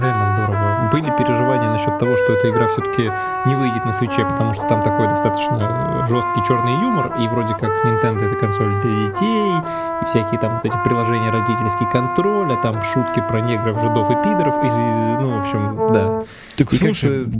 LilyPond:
\new Staff \with { instrumentName = "trombone" } { \time 4/4 \tempo 4 = 118 fis'4 e'4 d'2 | b'4 a'8 g'8 fis'2 | cis'4 d'2 e'4 | f'2 e'4 a'4 |
g'2 f'4 e'4~ | e'4 f'2.~ | f'4 e'2 d'4~ | d'2 cis'4 a4 | }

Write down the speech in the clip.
реально здорово. Были переживания насчет того, что эта игра все-таки не выйдет на Switch е, потому что там такой достаточно э, жесткий черный юмор, и вроде как Nintendo это консоль для детей, и всякие там вот эти приложения родительский контроль, а там шутки про негров, жидов и пидоров, и, ну, в общем, да. Так и слушай,